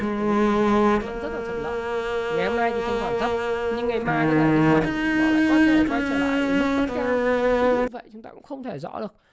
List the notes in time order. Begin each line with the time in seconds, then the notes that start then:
0.00 G#3
1.01 A#3
4.06 D#3
4.84 D#4
5.87 C#4
6.88 B3